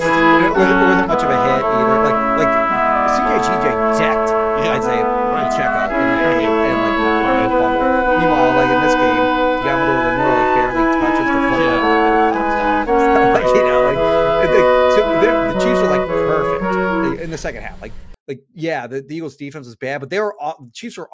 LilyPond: <<
  \new Staff \with { instrumentName = "flute" } { \time 4/4 \tempo 4 = 112 b'4 a'4 b'4 cis''4 | e''4. d''8 cis''2~ | cis''4 b'4 e''2~ | e''4 fis''2.~ |
fis''2 gis''4 a''4 | gis''2 fis''4 gis''4 | fis''4 dis''4 e''4 dis''4 | e''4 dis''4 cis''2 | }
  \new Staff \with { instrumentName = "oboe" } { \time 4/4 gis'4 fis'4 e'2~ | e'1~ | e'2~ e'8 fis'8 gis'4 | cis''2 b'2~ |
b'1~ | b'4 cis''2 b'4 | cis''4 b'2.~ | b'2. ais'4 | }
  \new Staff \with { instrumentName = "clarinet" } { \time 4/4 e'4 cis'4 b4 a4~ | a4 b2 a4~ | a4 b2 e'4~ | e'2. dis'4~ |
dis'2 e'4 fis'4 | e'2.~ e'8 dis'8 | cis'4 fis'4 gis'4 fis'4 | e'4 fis'4 gis'4 fis'8 e'8 | }
  \new Staff \with { instrumentName = "bassoon" } { \time 4/4 e4 fis4 gis4 a4 | cis4 gis4 a2~ | a2 gis4 cis'8 b8 | a8 gis8 a8 c'8 b8 c'8 b4~ |
b2 e'4 dis'4 | e'8 dis'8 cis'8 b8 a4 gis4 | ais4 b4 e4 b4 | gis4 fis4 e4 fis4 | }
>>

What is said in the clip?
It was, it, was, not it wasn't much of a hit either. Like like CJ GJ decked Yeah, Isaiah right. Pacheco in that Right. game, and like no, you know, no fumble. Meanwhile, like in this game, Deommodore Lenoir like barely touches the football Yeah. and, it, and it pops out. So like Right. you know, like so the Chiefs are like perfect in the second half. Like like yeah, the, the Eagles defense is bad, but they were all, the Chiefs were